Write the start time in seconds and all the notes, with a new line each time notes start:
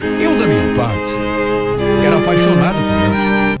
0.00 G#2 C4 D#4 G#4
0.86 G#3 D#4 C5
0.93 G#4
1.78 G3 F4 D5
2.26 F3
2.68 G3 D#4 A#4 D#5
3.11 D4 G5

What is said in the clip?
Eu, da minha parte, era apaixonado por ela.